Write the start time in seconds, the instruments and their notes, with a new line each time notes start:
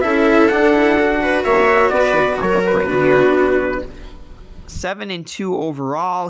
0.00 bassoon C#4, cello E4, viola A4, trumpet E5
0.47 bassoon D4, cello D4, trumpet F#5
0.74 cello E4
0.98 cello F#4
1.22 viola B4
1.43 bassoon A#3, viola C#5, trumpet E5
1.89 bassoon B3, viola B4, trumpet D5
2.39 bassoon F#3, viola A#4, trumpet C#5
2.66 trumpet B4
2.86 bassoon B3, cello D4, viola F#4